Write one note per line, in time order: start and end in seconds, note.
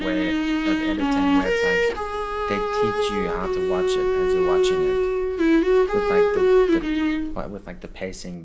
0.00 0.98 D#4
0.99 1.44 C#4
1.44 1.93 A#4
1.95 3.41 G#4
3.44 5.38 F#4
5.38 5.62 E4
5.62 5.86 F#4
5.88 6.36 G#4
6.36 6.68 F#4
6.68 6.80 E4
6.82 7.31 D#4